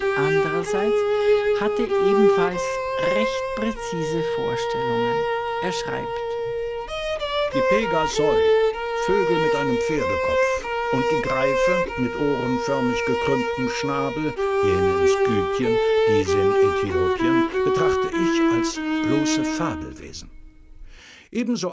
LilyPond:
\new Staff \with { instrumentName = "violin" } { \time 4/4 \tempo 4 = 96 g'4 gis'2 g'4 | c''2 ais'2~ | ais'2. dis''8 d''8 | c''8 ais'8 a'4 ais'2 |
c''4 ais'4 c''4 ais'4~ | ais'2. g'4~ | g'4 a'4 g'4 fis'8 e'8 | fis'4 e'4 dis'2 | }